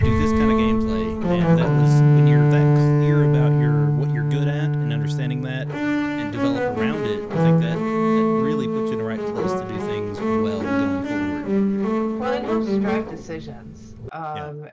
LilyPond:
\new Staff \with { instrumentName = "double bass" } { \time 4/4 \tempo 4 = 147 a2. f8 e8 | d1~ | d1~ | d2 d'4. cis'8 |
b8 a8 gis4 e4 a4~ | a2~ a8 gis8 fis4 | gis4 a4 cis'4 d'4 | g4 a4 b8 a8 g8 a8 | }